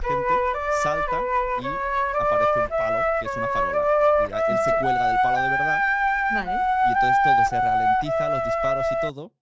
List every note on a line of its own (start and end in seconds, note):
0.02 0.54 B4
0.54 1.07 D5
1.07 1.60 B4
1.62 2.13 C#5
2.13 2.67 D5
2.70 3.23 E5
3.24 3.73 C#5
3.73 4.26 D5
4.31 4.83 E5
4.83 5.36 F#5
5.36 6.43 G5
6.45 6.94 F#5
6.94 7.48 G5
7.49 8.03 F#5
8.04 9.09 E5